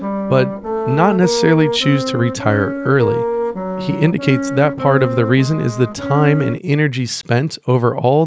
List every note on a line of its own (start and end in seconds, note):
0.00 0.59 G3
0.63 1.20 A3
1.20 1.79 A#3
1.79 2.37 C4
2.37 2.96 C#4
2.98 3.54 A#3
3.54 4.13 F#3
4.17 4.76 C#4
4.77 5.36 C4
5.36 5.95 G#3
5.96 6.56 C#4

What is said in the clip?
but not necessarily choose to retire early he indicates that part of the reason is the time and energy spent over all